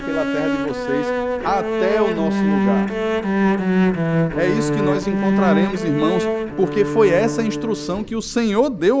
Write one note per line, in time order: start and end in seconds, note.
0.00 0.68 C#4
0.68 1.40 B3
1.46 2.16 A3
2.16 2.88 G3
2.88 3.23 A3
3.23 3.58 G3
3.58 3.94 F#3
3.95 4.31 E3
4.33 5.01 D3
5.01 5.74 G3
5.75 6.48 A3
6.50 7.94 D3